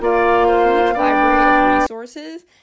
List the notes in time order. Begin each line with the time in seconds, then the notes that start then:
0.00 A#3 F4 D5 F5
0.47 C5
0.94 B3 D4 D5 G5